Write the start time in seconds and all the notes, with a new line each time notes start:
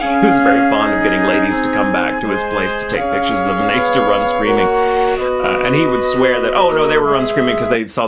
0.00 C#4 G#4 F5
0.73 D#4 D#5
1.49 C4 G#5
2.21 G#3 G#4 C5
2.95 C#4 C#5 F5
3.70 B3
4.43 A#3 F#4 F#5
5.16 B3 B4 D#5
6.69 A#3
7.02 G#3 G#4 E5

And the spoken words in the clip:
He was very fond of getting ladies to come back to his place to take pictures of them, and they used to run screaming. Uh, and he would swear that, oh no, they were run screaming because they saw